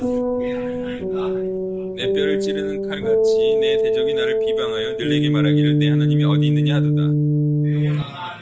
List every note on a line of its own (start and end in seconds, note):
0.00 0.99 B3
0.99 1.99 F#3
2.00 3.00 G3
3.01 5.00 A3
5.00 8.00 D3